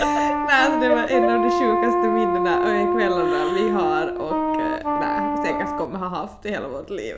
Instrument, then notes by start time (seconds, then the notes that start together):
saxophone
0.00 D4
0.56 D#4
1.08 F4
4.26 D#4
4.80 D4